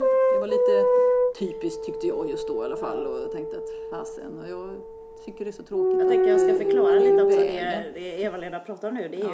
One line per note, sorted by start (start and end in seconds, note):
0.00 0.44 C5
0.48 1.34 B4
1.34 5.72 A4
5.72 6.61 F#4
6.63 7.51 G4